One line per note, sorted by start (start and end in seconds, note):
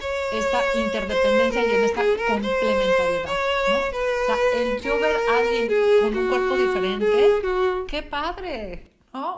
0.00 1.09 C#5
1.09 1.50 C5
1.50 1.94 A#4
1.96 2.17 G#4
2.17 2.39 A#4
2.42 3.26 C5
3.26 3.92 C#5
3.92 4.79 B4
4.82 5.68 A#4
5.68 6.12 G#4
6.13 7.00 F#4
7.00 7.43 G#4
7.43 7.87 F#4